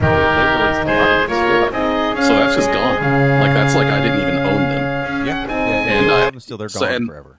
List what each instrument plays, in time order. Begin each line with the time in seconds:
0.00 double bass D#3, horn D#4, oboe G4 A#4
0.85 double bass G#3, oboe G#4 C5
1.27 double bass A#3, horn F4, oboe A#4 C#5
1.70 double bass C4, horn D#4, oboe G#4 D#5
2.13 double bass C#4, horn C#4, oboe F5
2.58 double bass G#3, oboe D#5
2.78 horn C4
3.00 double bass C#3, horn C#4, oboe F5
5.02 double bass C#4
5.25 oboe F#5
5.46 double bass C4, horn D#4, oboe G#5
5.89 double bass G#3, horn G#4, oboe C5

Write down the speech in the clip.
They they released a lot of good shit on there. So that's just gone. Like that's like I didn't even own them. Yeah, yeah. If and you don't I, have them still, they're gone so, and forever.